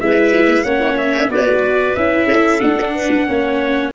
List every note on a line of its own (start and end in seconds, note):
0.00 0.64 G#3
0.00 0.65 E4
0.00 0.64 B4
0.00 0.64 E5
0.64 1.28 A#3
0.64 1.30 C#4
0.64 1.29 C#5
0.64 0.96 F#5
0.97 1.30 E5
1.28 1.93 B3
1.28 1.96 F#4
1.28 2.28 B4
1.28 1.95 D5
1.95 2.61 C#4
1.95 2.61 E4
1.95 2.60 E5
2.28 2.93 A4
2.60 3.26 D4
2.60 3.28 D4
2.60 3.90 F#5
2.94 3.27 B4
3.26 3.91 A#3
3.26 3.91 C#4
3.26 3.91 C#5